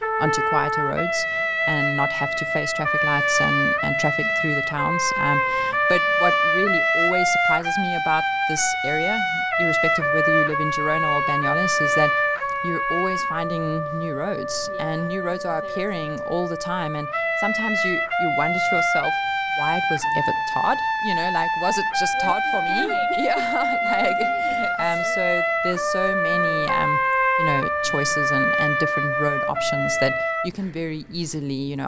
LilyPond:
\new Staff \with { instrumentName = "trumpet" } { \time 4/4 \tempo 4 = 63 a'4 e''2 d''4 | e''4 c''4 d''4 e''8 f''8 | g''4 fis''4 e''8 d''8 cis''4 | d''4 cis''4 d''2~ |
d''2 e''4 f''4 | g''4 a''2 g''4 | f''2 e''4 d''4 | c''4 d''2 e''4 | }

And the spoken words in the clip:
onto quieter roads and not have to face traffic lights and, and traffic through the towns. Um, but what really always surprises me about this area, irrespective of whether you live in Girona or Banyoles, is that you're always finding new roads yeah. and new roads are appearing all the time. And sometimes you, you wonder to yourself, why it was ever tarred, you know, like was it just tarred for me? Yeah, like um, so, so there's so many um, you know choices and, and different road options that you can very easily you know